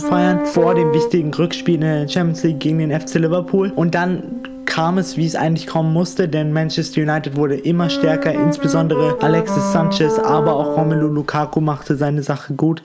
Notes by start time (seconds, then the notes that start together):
0.00 D4
0.54 A#3
1.09 C4
7.78 C#4
8.32 D4
8.56 C#4
8.91 B3
9.16 A3
9.45 G3
10.00 A3
10.56 D3